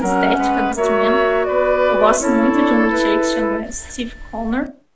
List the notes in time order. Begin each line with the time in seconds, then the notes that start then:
0.00 F#3 C#4 A#4 F#5
0.37 G#3 B4
0.75 A#3 F#4 C#5 E5
1.44 B3 B4 D5
2.18 C#4 E4 A4 C#5
2.52 D4
2.90 E4 B4